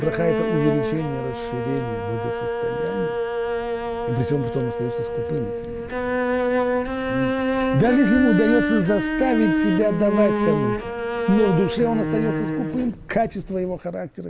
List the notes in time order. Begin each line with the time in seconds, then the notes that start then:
0.00 A3
0.97 A#3
5.90 B3
6.85 C4
7.86 D4
8.85 D#4
9.81 G#3
10.79 A#3
11.79 D#3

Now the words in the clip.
браха– это увеличение, расширение благосостояния. И при всем при том остается скупым. Это Не идет. Даже если ему удается заставить себя давать кому-то, но в душе он остается скупым, качество его характера–